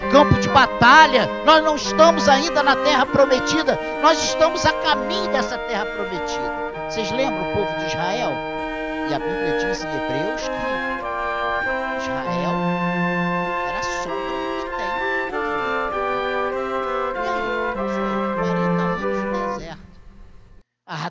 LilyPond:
<<
  \new Staff \with { instrumentName = "oboe" } { \time 4/4 \tempo 4 = 98 d''4 c''2 d''4 | dis''4 f''4 g''2 | f''2. g''4~ | g''2. gis''4 |
g''4 gis''4 g''2 | a''2. ais''4 | a''4 f''4 g''4 e''4 | f''4 e''4 d''2 | }
  \new Staff \with { instrumentName = "flute" } { \time 4/4 c''8 b'8 c''2 b'4 | c''4 ais'2 c''4~ | c''4 ais'2.~ | ais'1~ |
ais'4 c''4 d''4 c''4~ | c''1~ | c''4 d''2 c''4~ | c''8 b'8 c''2 b'4 | }
  \new Staff \with { instrumentName = "trombone" } { \time 4/4 g'8. f'16 dis'2 g'4~ | g'4 f'4 dis'2~ | dis'2 d'4 dis'4~ | dis'2. ais4 |
dis'4. f'4. e'4 | f'2. g'4 | f'8 g'8 a'4 g'2 | f'4 g'4 a'4 g'8 f'8 | }
  \new Staff \with { instrumentName = "cello" } { \time 4/4 g4 gis2 g4 | c'4 d'4 dis'8 d'8 c'8 ais8 | gis4 ais2 dis4~ | dis2 dis'4 d'4 |
dis'4 c'4 ais4 c'4 | f2 f'4 e'4 | f'8 e'8 d'8 c'8 b4 c'8 b8 | a4 g4 f4 g4 | }
>>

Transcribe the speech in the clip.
campo de batalha. Nós não estamos ainda na terra prometida, nós estamos a caminho dessa terra prometida. Vocês lembram o povo de Israel? E a Bíblia diz em Hebreus que Israel era a sombra do que tem por vir. Né? E aí, qual foi? 40 anos de deserto. Ah,